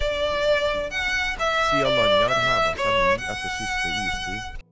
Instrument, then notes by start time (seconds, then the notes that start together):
violin
0.00 D5
0.90 F#5
1.39 E5
1.84 D5
2.28 E5
2.77 C#5
3.17 F#5